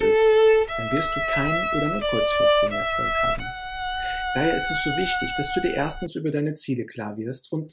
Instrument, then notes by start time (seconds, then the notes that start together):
violin
0.00 A4
0.68 E5
2.01 D5
2.70 E5
3.39 F#5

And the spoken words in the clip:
ist, dann wirst du keinen oder nur kurzfristigen Erfolg haben. Daher ist es so wichtig, dass du dir erstens über deine Ziele klar wirst und